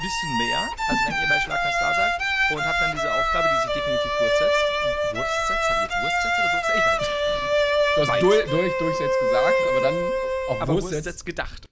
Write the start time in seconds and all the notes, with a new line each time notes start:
0.00 A#5
0.77 A5
1.10 G5
1.50 F5
2.19 G5
2.57 F5
2.96 E5
3.67 D5
5.15 E5
5.90 F5
6.63 E5
6.98 D5
8.46 C5